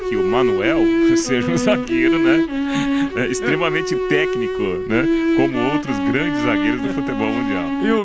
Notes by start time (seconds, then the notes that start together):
0.00 F#4
0.63 E4
1.24 B3
1.89 E4
2.48 C#4
3.10 F#4
4.90 E4
5.53 D4
5.85 C#4
6.16 D4
6.76 C#4